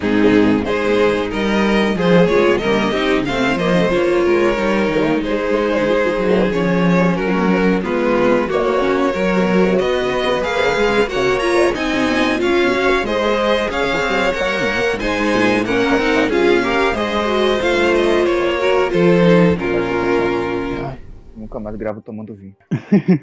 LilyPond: <<
  \new Staff \with { instrumentName = "violin" } { \time 4/4 \tempo 4 = 92 gis'4 c''4 dis''4 c''8 cis''8 | dis''4 f''8 dis''8 cis''2 | c''2 cis''4 ais'4 | b'4 cis''2 dis''4 |
f''4 fis''8 ais''8 gis''4 f''4 | dis''4 f''4 fis''4 gis''4 | fis''4 f''4 dis''4 f''8 dis''8 | cis''4 c''4 ais'2 | }
  \new Staff \with { instrumentName = "violin" } { \time 4/4 dis'4 gis'4 ais'4 gis'4 | ais'8 g'8 c''4. ais'4. | gis'2. fis'4 | f'4 fis'4 ais'4 b'4~ |
b'4 cis''4 dis''4 cis''4 | c''4 cis''2 c''4 | ais'4 gis'8 ais'8 c''2~ | c''8 ais'8 a'4 f'2 | }
  \new Staff \with { instrumentName = "viola" } { \time 4/4 c'4 dis'2 gis'8 f'8 | ais8 dis'8 c'8 ais16 a16 f'4 dis'4~ | dis'2 cis'2 | b4 ais8 cis'8 fis'2 |
gis'4 fis'8 f'8 dis'4 f'8 fis'8 | gis'2 ais'4 dis'4 | cis'8 dis'8 f'8 g'8 gis'8 fis'8 f'4~ | f'8 fis'8 f'8 dis'8 cis'2 | }
  \new Staff \with { instrumentName = "cello" } { \time 4/4 gis,4 gis4 g4 f8 gis8 | g8 c'8 a8 f8 ais8 gis8 g8 dis8 | gis4. fis8 f4 fis4 | gis4 ais4 fis4 b4 |
ais8 gis8 ais4 c'4 cis'4 | gis4 cis'8 c'8 ais4 gis4 | ais8 c'8 cis'4 gis4 a4 | ais4 f4 ais,2 | }
>>